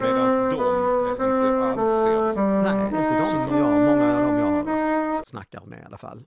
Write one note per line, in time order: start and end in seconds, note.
0.00 0.57 C4
0.57 1.15 B3
1.18 1.75 C4
1.75 2.34 A3
2.34 2.90 G3
2.90 3.48 D#4
3.48 4.64 D4
4.64 5.23 D#4